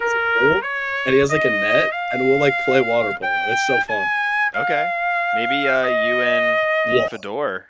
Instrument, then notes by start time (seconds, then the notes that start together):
trumpet
0.00 A#4
0.62 C#5
1.28 D#5
1.91 F5
3.21 G5
3.87 G#5
4.53 F5
5.82 D#5